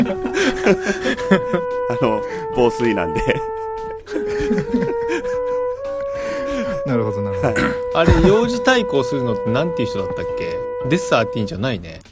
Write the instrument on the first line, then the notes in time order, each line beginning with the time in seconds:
horn
0.02 F#4
1.15 B4
2.29 A4
4.07 G#4
4.64 A#4
5.20 B4
5.76 C#5
6.91 B4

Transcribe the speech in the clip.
あの防水なんで。なるほどなるほど、はい、あれ幼児対抗するのってなんていう人だったっけ？デッサーティーンじゃないね。